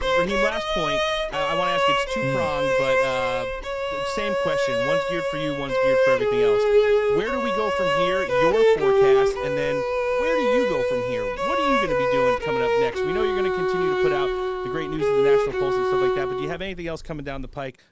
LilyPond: \new Staff \with { instrumentName = "violin" } { \time 4/4 \tempo 4 = 116 c''8 cis''8 dis''4. cis''4. | c''2. cis''4~ | cis''2. c''4 | gis'2 cis''2 |
b'8 a'8 g'4 b'2~ | b'2 cis''4 b'4 | ais'4 fis'2.~ | fis'4 gis'4 fis'2 | }